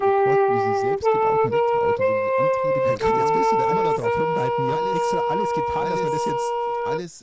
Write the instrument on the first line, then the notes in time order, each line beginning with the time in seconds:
saxophone
0.00 G4
1.01 A4
1.48 A#4
1.97 C5
3.00 A4
4.01 A#4